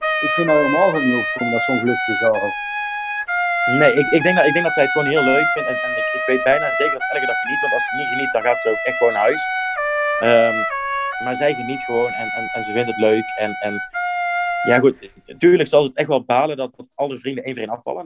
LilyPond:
\new Staff \with { instrumentName = "trumpet" } { \time 4/4 \tempo 4 = 129 dis''4 c''4 dis''4 f''4 | fis''4 gis''2 f''4~ | f''8 fis''8 gis''4 fis''4 f''4 | dis''2 e''4 fis''4 |
gis''4 fis''4 e''2 | fis''4 d''4 e''4 cis''4 | fis''1~ | fis''2 f''2 | }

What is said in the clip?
ik vind dat helemaal zo niet overkomen dat ze ongelukkig is. Nee, ik, ik, denk dat, ik denk dat zij het gewoon heel leuk vindt. En, en ik, ik weet bijna zeker dat ze elke dag geniet. Want als ze niet geniet, dan gaat ze ook echt gewoon naar huis. Um, maar zij geniet gewoon en, en, en ze vindt het leuk. En, en ja, goed, natuurlijk zal het echt wel balen dat, alle vrienden één voor één afvallen.